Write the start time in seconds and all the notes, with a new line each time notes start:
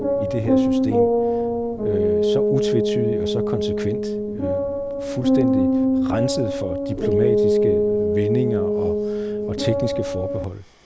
0.00 C#4
0.46 C4
0.91 A#3
1.77 G#3
4.38 C#4
5.23 C4
6.09 C#4
7.00 G#3
9.57 C#4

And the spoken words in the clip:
i det her system, øh, så utvetydig og så konsekvent, øh, fuldstændig renset for diplomatiske vendinger og, og tekniske forbehold.